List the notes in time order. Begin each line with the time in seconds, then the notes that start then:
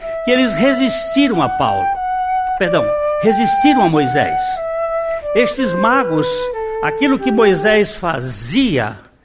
0.00 E5
1.30 F#5
1.64 G5
1.94 F#5
2.63 D5
3.25 G5
3.91 F#5
4.56 E5
5.21 D5
5.56 C5
5.89 B4
6.52 A4
7.18 G4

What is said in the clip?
que eles resistiram a Paulo, perdão, resistiram a Moisés. Estes magos, aquilo que Moisés fazia,